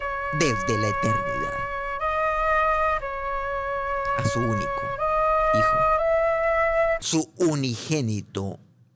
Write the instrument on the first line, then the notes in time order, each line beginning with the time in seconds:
flute
0.00 C#5
2.00 D#5
3.00 C#5
4.98 D#5
5.98 E5